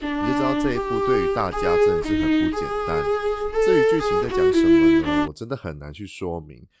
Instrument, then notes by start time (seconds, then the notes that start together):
viola
0.02 D4
0.73 G4
1.51 G#4
2.04 D#4
2.52 G#4
3.53 A4
3.99 G#4
4.30 F#4
4.53 E4
5.04 D4